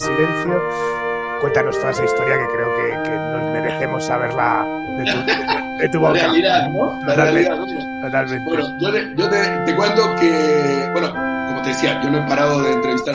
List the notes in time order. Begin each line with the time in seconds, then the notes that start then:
0.00 D#3 G4 A#4 D#5
0.46 A#3 F4 D5
1.44 A3 G4
1.71 G3 D#5
1.91 A3 F4 C5 F5
2.40 A#3 A#4 D5
2.89 D#3 D#4 G5
4.37 D#4
4.82 C4 E4 C5
9.16 F3 A4 F5
11.12 C4 E4 G5
12.57 A3 F4 F5